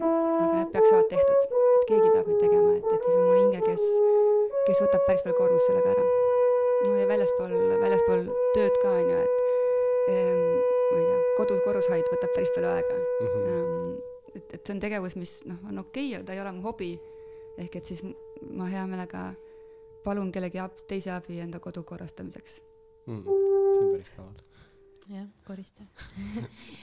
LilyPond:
\new Staff \with { instrumentName = "horn" } { \time 4/4 \tempo 4 = 80 e'4 a'8 cis''8 b'8 a'8 gis'8. a'16 | b'8. a'16 gis'4 cis''4 b'4~ | b'2 ais'4 b'4~ | b'1~ |
b'2. a'4~ | a'1~ | a'1~ | a'2. g'4 | }